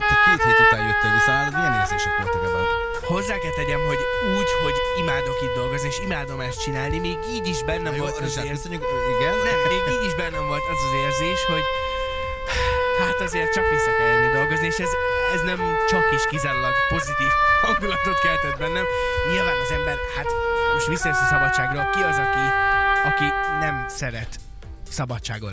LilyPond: \new Staff \with { instrumentName = "oboe" } { \time 4/4 \tempo 4 = 80 gis'8 a'8 gis'4 fis'8 gis'8 ais'4 | b'1~ | b'8. a'2. b'16~ | b'4.~ b'16 c''2~ c''16~ |
c''8. b'4 a'2 b'16~ | b'8. a'4 cis''4 d''4 cis''16~ | cis''8. b'2~ b'16 ais'4 | fis'4 g'2. | }